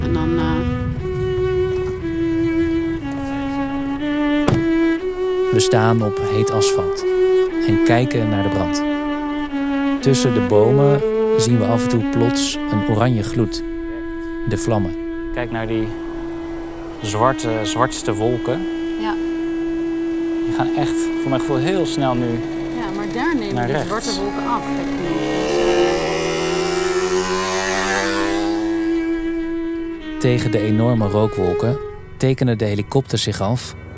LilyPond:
\new Staff \with { instrumentName = "viola" } { \time 4/4 \tempo 4 = 60 b4 fis'4 e'4 cis'4 | d'8 e'8 fis'4 g'4 fis'8 e'8 | d'4. cis'8 b8 gis8 a8 b8 | cis'8 d'8 e'2.~ |
e'4 dis'4 e'2~ | e'1 | cis'4 dis'8 f'8 fis'2 | e'2 dis'4 gis'4 | }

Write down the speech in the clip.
En dan eh, We staan op heet asfalt en kijken naar de brand. Tussen de bomen zien we af en toe plots een oranje gloed. De vlammen. Kijk naar die zwarte, zwartste wolken. ja. Die gaan echt, voor mijn gevoel, heel snel nu. ja, maar daar nemen Naar die rechts. zwarte wolken af. Kijk nu. Tegen de enorme rookwolken tekenen de helikopters zich af